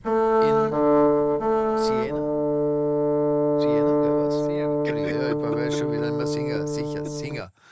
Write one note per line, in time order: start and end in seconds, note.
0.05 0.70 A3
0.70 1.39 D3
1.39 2.06 A3
2.06 7.40 D3